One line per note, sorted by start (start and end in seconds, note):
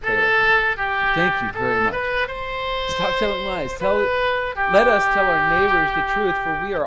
0.02 0.77 A4
0.77 1.53 G4
1.54 1.92 A4
1.92 2.28 B4
2.28 3.79 C5
3.80 4.55 B4
4.55 6.80 G4